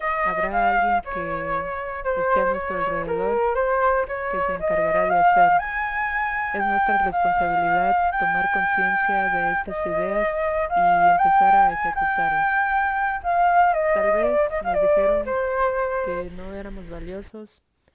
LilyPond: \new Staff \with { instrumentName = "flute" } { \time 4/4 \tempo 4 = 118 dis''4 f''4 cis''2 | c''4 cis''4 ais'4 c''4 | cis''4 dis''4 f''4 gis''4~ | gis''4 g''4 f''2 |
g''2. dis''4~ | dis''4 f''4 g''4 gis''8 g''8~ | g''2 f''4 dis''4 | d''8 dis''16 f''16 d''4 c''2 | }